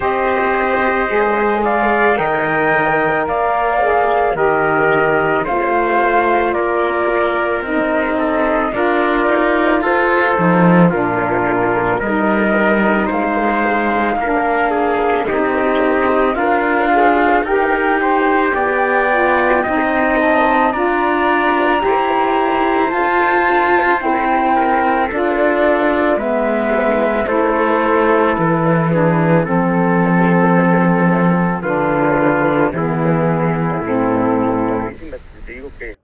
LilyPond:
<<
  \new Staff \with { instrumentName = "flute" } { \time 4/4 \tempo 4 = 55 dis''4. f''8 g''4 f''4 | dis''4 f''4 d''4 dis''4 | d''4 c''4 ais'4 dis''4 | f''2 dis''4 f''4 |
g''2~ g''8 a''8 ais''4~ | ais''4 a''4 g''4 d''4 | e''4 c''4 b'4 a'4~ | a'4 b'4 gis'4 a'4 | }
  \new Staff \with { instrumentName = "trumpet" } { \time 4/4 c''4. d''8 dis''4 d''4 | ais'4 c''4 ais'4. a'8 | ais'4 a'4 f'4 ais'4 | c''4 ais'8 gis'8 g'4 f'4 |
ais'8 c''8 d''4 dis''4 d''4 | c''2~ c''8 ais'8 a'4 | b'4 a'4. gis'8 a'4~ | a'4 f'4 e'2 | }
  \new Staff \with { instrumentName = "saxophone" } { \time 4/4 g'4 gis'4 ais'4. gis'8 | g'4 f'2 dis'4 | f'4. dis'8 d'4 dis'4~ | dis'4 d'4 dis'4 ais'8 gis'8 |
g'4. f'8 dis'4 f'4 | g'4 f'4 e'4 f'4 | b4 e'4. d'8 c'4~ | c'4 d'4 b4 c'4 | }
  \new Staff \with { instrumentName = "cello" } { \time 4/4 c'4 gis4 dis4 ais4 | dis4 a4 ais4 c'4 | d'8 dis'8 f'8 f8 ais,4 g4 | gis4 ais4 c'4 d'4 |
dis'4 b4 c'4 d'4 | e'4 f'4 c'4 d'4 | gis4 a4 e4 f4~ | f4 d4 e4 a,4 | }
>>